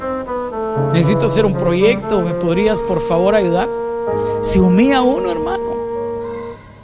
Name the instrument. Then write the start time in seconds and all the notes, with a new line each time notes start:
bassoon
0.00 C4
0.25 B3
0.50 A3
1.00 E3
1.53 F3
1.79 G3
2.01 A3
2.26 F3
2.51 A#3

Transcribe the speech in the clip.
Necesito hacer un proyecto, ¿me podrías por favor ayudar? Se humilla uno, hermano.